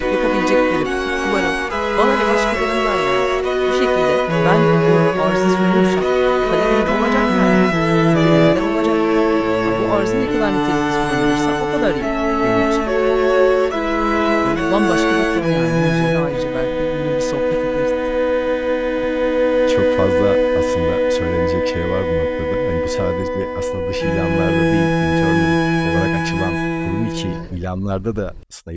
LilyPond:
<<
  \new Staff \with { instrumentName = "violin" } { \time 4/4 \tempo 4 = 70 b'4 fis''4 e''2 | dis''4 cis''2 dis''4 | e''4. d''8 cis''2 | fis''2 e''4 cis''4 |
e''4 fis''4 gis''4 fis''4~ | fis''1~ | fis''1 | gis''1 | }
  \new Staff \with { instrumentName = "violin" } { \time 4/4 fis'2 b'4 cis''4 | b'2 ais'4 b'4~ | b'4 a'8 gis'8 a'2~ | a'1 |
b'4 cis''4 b'2~ | b'1~ | b'1~ | b'1 | }
  \new Staff \with { instrumentName = "viola" } { \time 4/4 dis'4 cis'4 gis'4 fis'4~ | fis'4 gis'4 fis'2 | b4 e'2. | d'2 cis'4 fis'4 |
e'2. dis'4~ | dis'1~ | dis'1 | e'1 | }
  \new Staff \with { instrumentName = "cello" } { \time 4/4 b4 ais4 gis4 ais4 | b4 e4 fis4 b8 a8 | gis8 fis8 e4 a4 a,4 | d2 a2 |
gis4 a4 e4 b4~ | b1~ | b1 | e1 | }
>>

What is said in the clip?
yapabileceklerim, tutkularım bana ne başkalarından yani. Bir şekilde ben bu arzı sunuyorsam talebim de olacak yani. Birilerinden olacak. Ha, bu arzı ne kadar nitelikli sunabilirsem o kadar iyi benim için. Ya bu bambaşka bir konu yani. Onun üzerine ayrıca belki yine bir sohbet ederiz. Çok fazla aslında söylenecek şey var bu noktada. Hani bu sadece aslında dış ilanlarda değil, internal olarak açılan kurum içi ilanlarda da aslında